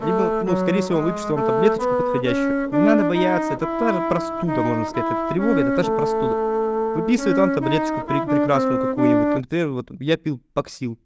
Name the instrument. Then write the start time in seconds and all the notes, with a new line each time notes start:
bassoon
0.00 A3
0.45 F#3
0.89 G#3
1.34 A3
1.77 B3
2.23 C#4
2.71 D4
3.13 D#4
3.60 E4
4.46 D#4
4.93 E4
5.37 C#4
5.81 A3
7.16 C#4
7.59 D#4
8.07 E4
8.26 D4
8.52 C4
8.95 D4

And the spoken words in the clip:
Либо, ну, скорее всего, он выпишет вам таблеточку подходящую. Не надо бояться, это та же простуда, можно сказать. Это тревога, это та же простуда выписывает вам таблеточку при, прекрасную какую-нибудь. Например, вот я пил паксил.